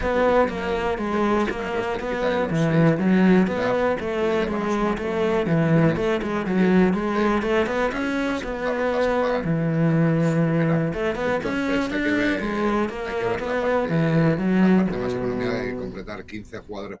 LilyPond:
\new Staff \with { instrumentName = "cello" } { \time 4/4 \tempo 4 = 121 b4 ais4 gis4 ais4 | b4 e4 fis4 b4 | a4 gis4 a4 e4 | a8 gis8 fis4 gis4 a8 b8 |
cis'4 b2 e4~ | e2 a8 b8 cis'4 | d'4 gis4 ais4 b4 | e4 fis4 b,2 | }